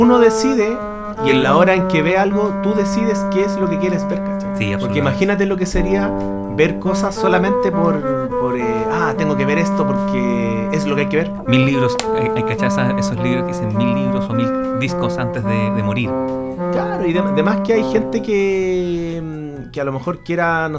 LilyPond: \new Staff \with { instrumentName = "bassoon" } { \time 4/4 \tempo 4 = 105 a4 gis4 a8 g8 fis4 | g1~ | g2 g,2 | g8 a8 b8 g8 c'8 b8 a4 |
g1 | c'8 b8 a4 g4 f4 | g4 c'4 f4 g4 | c4 f4 g4 c4 | }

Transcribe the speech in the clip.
uno decide y en la hora en que ve algo, tú decides qué es lo que quieres ver, ¿cachai? Sí, Porque imagínate lo que sería ver cosas solamente por, por eh, ah, tengo que ver esto porque es lo que hay que ver. Mil libros, hay, hay esos libros que dicen mil libros o mil discos antes de, de morir. Claro, y de- además que hay gente que, mm, que a lo mejor quiera, no